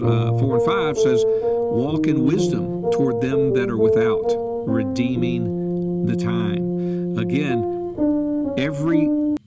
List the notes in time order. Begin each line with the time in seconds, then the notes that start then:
0.01 A#2
0.49 A#3
0.95 A3
1.41 A#3
1.88 D#3
2.36 F3
2.83 A#3
3.30 A3
3.48 G3
3.77 A3
4.23 A#3
4.67 C4
5.15 F3
7.48 F4
7.97 D4
8.43 C#4
8.90 D4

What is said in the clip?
uh, 4 and 5 says, Walk in wisdom toward them that are without, redeeming the time. Again, every